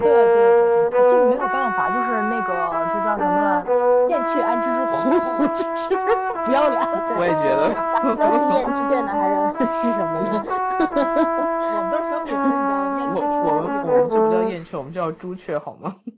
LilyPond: \new Staff \with { instrumentName = "trombone" } { \time 4/4 \tempo 4 = 132 ais2 b4 fis'4~ | fis'2 e'4 d'4 | b4 e'2.~ | e'4 fis'4 e'2 |
dis'4 e'4 d'4 cis'4 | d'4 e'2 fis'4 | e'2. cis'4~ | cis'4 d'4 cis'8 b8 a4 | }